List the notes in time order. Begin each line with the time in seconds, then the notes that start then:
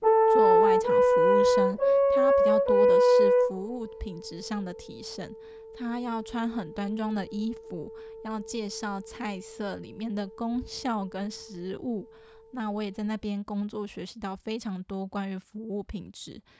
0.02 A4
0.84 B4
1.78 C#5
2.66 B4
3.53 A4